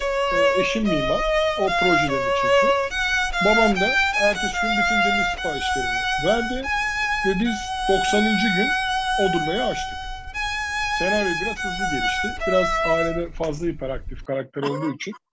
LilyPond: \new Staff \with { instrumentName = "violin" } { \time 4/4 \tempo 4 = 145 cis''2 dis''2 | f''4 cis''2 fis''4 | f''4 g''4 gis''8 fis''8 f''4~ | f''4 fis''2. |
gis''2 fis''2~ | fis''1~ | fis''4 gis''2. | fis''2 e''2 | }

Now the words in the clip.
e, eşim mimar. O projelerini çizdi. Babam da ertesi gün bütün demir siparişlerini verdi. Ve biz 90. gün Odurla'yı açtık. Senaryo biraz hızlı gelişti. Biraz ailede fazla hiperaktif karakter olduğu için